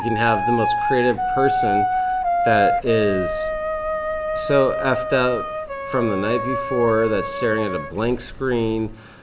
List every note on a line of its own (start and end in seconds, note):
0.00 1.13 G#5
1.15 2.23 F#5
2.23 2.80 F5
2.85 5.67 D#5
5.67 7.93 C#5